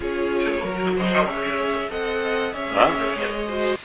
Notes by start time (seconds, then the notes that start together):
0.00 C#4 F4 G#4 C#5
0.61 F#3 F#4 A#4
0.95 C5 D#5
1.25 C#4 G#4 C#5 E5
1.89 C4 A4 D#5 F#5
2.52 C#4 G#4 C#5 E5
3.15 G#3 D#5
3.47 F#4 C5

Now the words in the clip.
Все равно где-то в Машавах режут. так что- А? Нет,